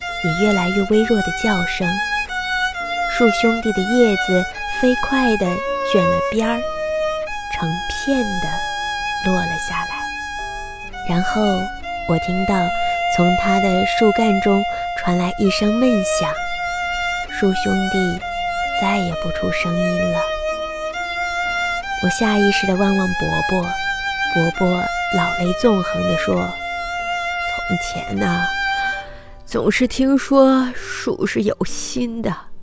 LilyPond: \new Staff \with { instrumentName = "violin" } { \time 4/4 \tempo 4 = 66 f''4 fis''4 gis''8 fis''8 f''4 | fis''4 gis''4 cis''4 dis''4 | gis''1 | fis''4 f''2.~ |
f''4 dis''4 f''4 fis''4 | f''4 dis''2 f''4 | g''4 gis''4 g''4 f''4 | dis''4 f''2 g''4 | }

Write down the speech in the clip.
也越来越微弱的叫声，树兄弟的叶子飞快地卷了边儿，成片的落了下来。然后我听到从它的树干中传来一声闷响，树兄弟再也不出声音了。我下意识地望望伯伯，伯伯老泪纵横地说。从前呐，总是听说树是有心的，